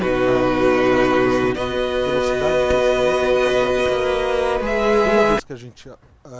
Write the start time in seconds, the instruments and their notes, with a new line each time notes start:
0.00 cello B2, viola D#4, violin F#4 B4
1.54 cello B3, viola F#4, violin B4 D#5
3.87 cello A#3
4.60 cello G#3, viola G#4, violin E5